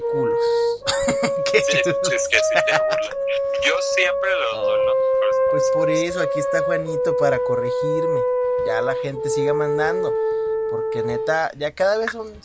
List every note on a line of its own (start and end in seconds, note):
0.00 0.76 A#4
0.81 2.32 C#5
2.32 3.08 D#5
3.09 4.58 C#5
4.58 6.07 C5
6.07 6.83 C#5
6.85 9.12 B4
9.13 11.41 A4